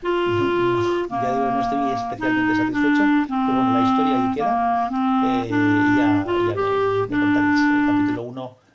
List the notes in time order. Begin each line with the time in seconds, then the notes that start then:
0.02 F4
1.09 A#3
2.18 D#4
2.71 D4
3.28 C4
4.37 A#3
4.89 C4
5.48 D4
6.25 F4
6.54 G4
7.09 D4